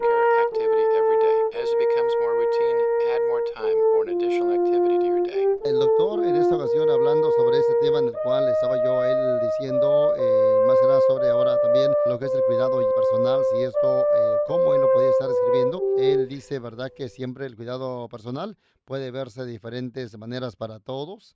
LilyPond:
\new Staff \with { instrumentName = "horn" } { \time 4/4 \tempo 4 = 118 ais'4 a'2 ais'4~ | ais'2. a'4 | f'2~ f'8 g'8 a'4 | f'4 ais'2. |
dis''2. d''4 | c''2 d''2 | c''2. d''4~ | d''8 c''4. b'4 g'4 | }